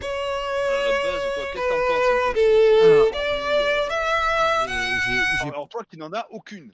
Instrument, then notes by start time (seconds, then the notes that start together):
violin
0.01 C#5
1.55 B4
2.34 A4
3.13 D5
3.89 E5
4.67 F#5